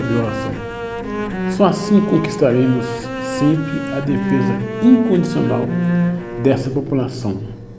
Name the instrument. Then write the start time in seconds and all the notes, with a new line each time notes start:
cello
0.00 C#4
0.24 C4
0.55 A#3
1.04 G#3
1.32 F#3
1.56 G#3
2.53 A#3
3.02 C4
3.54 C#4
4.07 G3
4.60 A3
5.17 A#3
5.67 F3
6.17 A#2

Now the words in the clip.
violação. Só assim conquistaremos sempre a defesa incondicional dessa população,